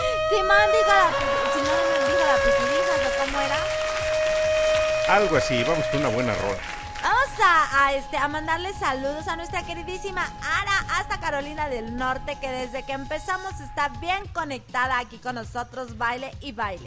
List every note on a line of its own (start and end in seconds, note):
0.00 1.09 D#5
1.10 3.28 C#5
3.33 6.60 D#5
6.60 14.22 G#5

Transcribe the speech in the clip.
Simón dijo la, pi- si no me dijo la pitirijas o cómo era. Algo así, vamos con una buena rola. Vamos a, a, este, a mandarle saludos a nuestra queridísima Ara hasta Carolina del Norte, que desde que empezamos está bien conectada aquí con nosotros, baile y baile.